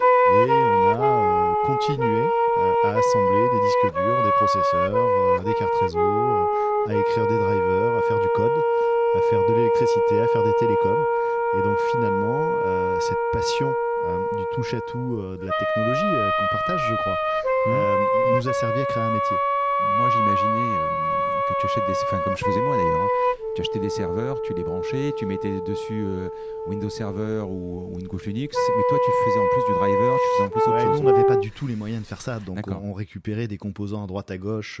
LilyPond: \new Staff \with { instrumentName = "saxophone" } { \time 4/4 \tempo 4 = 61 b'8 ais'8 gis'4 ais'4 b'4 | cis''4 b'8 ais'8 gis'4 ais'4~ | ais'1~ | ais'2.~ ais'8. dis''16~ |
dis''4.~ dis''16 c''4 cis''4~ cis''16~ | cis''2~ cis''8. b'4 a'16~ | a'1~ | a'4 b'2 a'8 g'8 | }